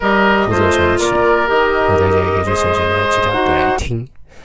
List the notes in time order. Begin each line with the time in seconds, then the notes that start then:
0.00 G3 G4 A#4 D#5
0.49 A3 F4 C5
0.99 A#3 A#4 D5
1.46 D#3 G4 D#5
2.43 G#3 G#4 C5
3.31 D#4 F#4 F#5